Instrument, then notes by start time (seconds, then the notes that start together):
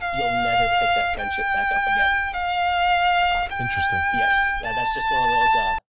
violin
0.00 F5
1.18 G5
2.33 F5
3.50 G5
4.63 A5